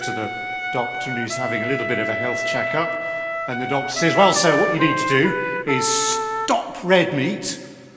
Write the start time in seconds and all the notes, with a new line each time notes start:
0.00 F#5
1.29 E5
3.51 F#5
3.95 E5
4.34 D5
4.79 C5
5.23 B4
5.67 A4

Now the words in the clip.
to the doctor and who's having a little bit of a health checkup, and the doctor says, Well, sir, what you need to do is stop red meat